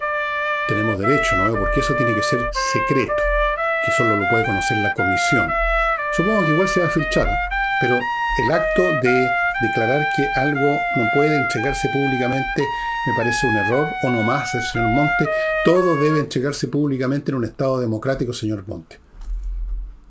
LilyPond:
\new Staff \with { instrumentName = "trumpet" } { \time 4/4 \tempo 4 = 118 d''2 e''4 d''4~ | d''4 c''4 d''4 e''4~ | e''16 f''8 g''4 f''4 e''4 d''16~ | d''4.~ d''16 dis''8 f''8 g''4 ais''16~ |
ais''8. dis''4 f''4 g''4~ g''16~ | g''8. f''2 g''4~ g''16~ | g''8. ais''4~ ais''16 gis''4 fis''4~ | fis''4 f''4 dis''4 cis''4 | }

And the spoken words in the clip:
Tenemos derecho, ¿no? Porque eso tiene que ser secreto, que solo lo puede conocer la comisión. Supongo que igual se va a filtrar, pero el acto de declarar que algo no puede entregarse públicamente me parece un error, o no más, señor Monte. Todo debe entregarse públicamente en un Estado democrático, señor Monte.